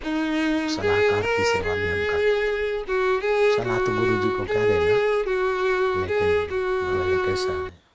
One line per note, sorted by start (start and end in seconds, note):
0.03 0.81 D#4
0.81 1.21 G#4
1.21 1.62 A#4
1.62 2.84 G#4
2.87 3.21 F#4
3.21 3.62 G#4
3.64 4.45 F#4
4.47 5.26 G#4
5.26 6.07 F#4
6.07 6.48 G#4
6.50 7.69 F#4